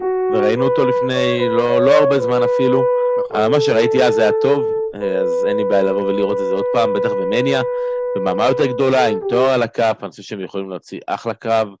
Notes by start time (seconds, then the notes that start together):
0.00 F#4
0.55 B4
1.12 C#5
1.38 B4
1.66 C#5
2.18 B4
3.30 A4
4.99 B4
8.95 A4
9.21 G4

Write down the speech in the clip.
וראינו אותו לפני לא, לא הרבה זמן אפילו. נכון. מה שראיתי אז היה טוב, אז אין לי בעיה לבוא ולראות את זה עוד פעם, בטח במניה. במאמה יותר גדולה, עם תואר על הכף, אני חושב שהם יכולים להוציא אחלה קרב.